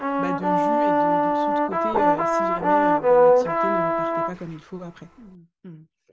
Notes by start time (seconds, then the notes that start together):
0.00 C#4
0.41 D4
1.71 E4
1.97 D4
2.18 E4
2.62 D4
3.02 B3
3.46 E4